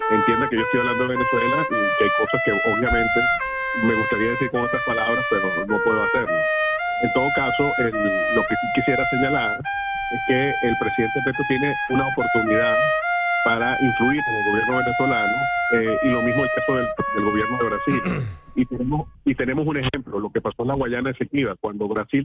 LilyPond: \new Staff \with { instrumentName = "trumpet" } { \time 4/4 \tempo 4 = 106 a'4 b'4 c''4 d''4 | e''4 f''4 c''2 | d''2 ais'4 dis''4 | f''2 dis''4 f''4~ |
f''4 g''2. | gis''4 g''8 f''8 dis''4 f''4 | g''4 gis''4 f''2 | dis''2 cis''2 | }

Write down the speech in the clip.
Entienda que yo estoy hablando de Venezuela y que hay cosas que obviamente me gustaría decir con otras palabras, pero no puedo hacerlo. En todo caso, el- lo que quisiera señalar es que el presidente Petro tiene una oportunidad para influir en el gobierno venezolano eh, y lo mismo el caso del, del gobierno de Brasil. Y tenemos, y tenemos un ejemplo, lo que pasó en la Guayana Esequiba, cuando Brasil